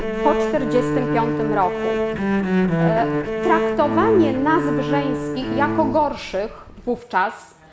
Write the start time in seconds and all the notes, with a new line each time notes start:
0.00 A3
0.54 D3
1.61 A3
2.18 G3
2.44 F#3
2.68 E3
2.99 D3
3.25 A3
3.79 A2
4.35 D3
5.41 A2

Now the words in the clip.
po 1945 roku. E, traktowanie nazw żeńskich jako gorszych wówczas,